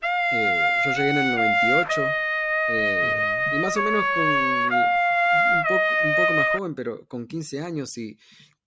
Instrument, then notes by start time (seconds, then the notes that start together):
trumpet
0.02 F5
0.95 F#5
1.37 F5
1.88 D#5
3.75 C#5
4.70 F5
5.63 D#5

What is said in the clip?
eh, yo llegué en el 98 y más o menos con un poco, un poco más joven, pero con 15 años y